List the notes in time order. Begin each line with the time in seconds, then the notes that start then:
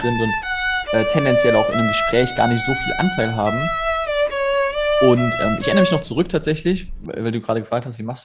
0.00 A5
0.42 F#5
0.86 D5
1.71 E5
2.13 F#5
3.45 E5
4.06 D5
4.30 C#5
4.73 D5
5.16 E5
5.61 C#5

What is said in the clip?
sind und äh, tendenziell auch in einem Gespräch gar nicht so viel Anteil haben. Und ähm, ich erinnere mich noch zurück tatsächlich, weil, du gerade gefragt hast, wie machst